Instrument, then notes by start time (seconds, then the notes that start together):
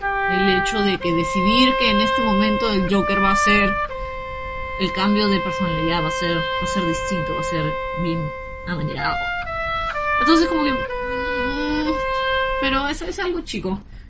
oboe
0.00 G4
1.00 C5
2.91 D5
3.88 C5
8.97 F5
9.45 E5
9.93 D5
10.41 C5
10.88 B4
11.85 C5